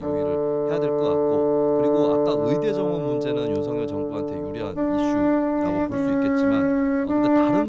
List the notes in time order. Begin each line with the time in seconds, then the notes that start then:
0.00 D3
4.74 D4
5.89 C#4
7.07 D4